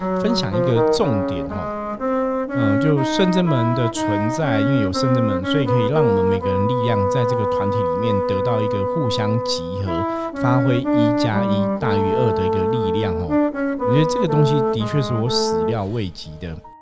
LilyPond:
\new Staff \with { instrumentName = "bassoon" } { \time 4/4 \tempo 4 = 122 fis4 f8 dis8 cis4 gis4 | c'4 cis'4 dis'4 e'4 | dis'4 cis'4 c'4 cis'8 b8 | ais4 b2.~ |
b1 | e'4 cis'4 d'4 g4 | a2. d'8 cis'8 | b4 a4 gis4 a4 | }